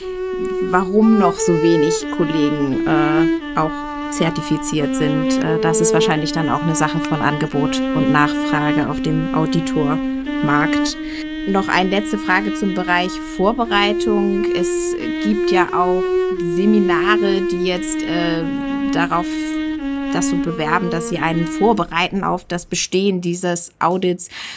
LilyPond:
\new Staff \with { instrumentName = "viola" } { \time 4/4 \tempo 4 = 88 fis'4. g'8 a'4 d'4 | e'4 d'2 c'4 | a4 d'2 c'4 | d'4 c'2 d'4 |
dis'1 | f'2 dis'8 f'8 fis'4 | f'2 dis'4 cis'4 | dis'4 cis'4 ais4 dis'4 | }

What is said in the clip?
warum noch so wenig Kollegen äh, auch zertifiziert sind. Äh, das ist wahrscheinlich dann auch eine Sache von Angebot und Nachfrage auf dem Auditormarkt noch eine letzte Frage zum Bereich Vorbereitung. Es gibt ja auch Seminare, die jetzt äh, darauf das so bewerben, dass sie einen vorbereiten auf das Bestehen dieses Audits